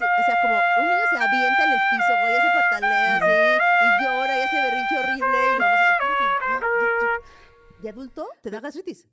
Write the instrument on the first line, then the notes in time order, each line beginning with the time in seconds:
trumpet
0.00 F5
1.20 G5
1.98 F5
2.81 G5
3.21 D#5
3.59 F5
3.98 G5
5.20 C5
5.59 F5
5.99 C#5
6.40 C5
6.61 A#4